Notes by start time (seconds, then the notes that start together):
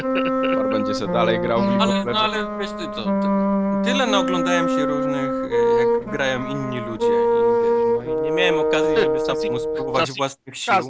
0.00 C4
1.05 F3
1.54 G3
2.05 G#3
3.03 G3
4.02 C4
5.50 A#3
6.05 G#3
6.98 A#3
8.04 D#3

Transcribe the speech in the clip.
Par będzie se dalej grał w League ale, of Legends. No ale wiesz ty co, tyle naoglądałem się różnych, y, jak grają inni ludzie i wiesz, no i nie miałem okazji, żeby samemu spróbować własnych sił.